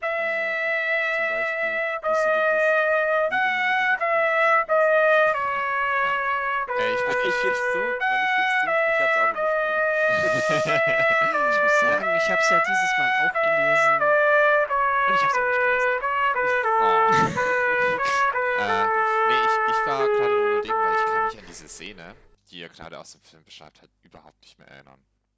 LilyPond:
\new Staff \with { instrumentName = "trumpet" } { \time 4/4 \tempo 4 = 90 e''2. dis''4~ | dis''4 fis''4 e''4 dis''4 | cis''2 b'2 | fis''4 e''4 dis''2 |
e''4 d''4 e''4 fis''4 | e''4 d''4 cis''4 b'4 | cis''8 b'8 a'4 b'4 cis''8 b'8 | a'2 gis'4 a'4 | }